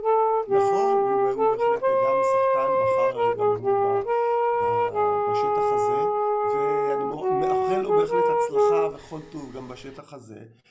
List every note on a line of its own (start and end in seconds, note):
0.00 0.45 A4
0.45 1.34 G4
1.34 1.55 A4
1.55 1.78 A#4
1.81 3.14 C5
3.14 3.34 A#4
3.34 3.57 G#4
3.59 4.04 G4
4.04 4.91 A#4
4.91 7.15 G#4
7.17 7.84 F#4
7.84 8.07 G#4
8.07 8.49 A#4
8.49 8.93 G#4